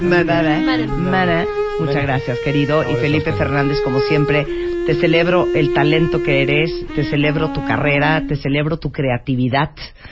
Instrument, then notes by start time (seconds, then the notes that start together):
viola
0.00 F4
0.25 D#4
0.87 G#4
2.08 A#4
3.25 G#4
4.46 F4
6.89 D#4
7.19 C#4